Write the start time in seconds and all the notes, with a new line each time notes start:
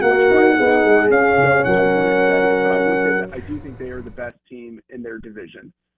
0.00 A#3 F#4 A#4 F#5
0.30 D#4
0.54 B3 D#4 G#4
0.84 G#3
1.09 C#4 F5
1.37 C#3
1.64 F#3 A#4 F#5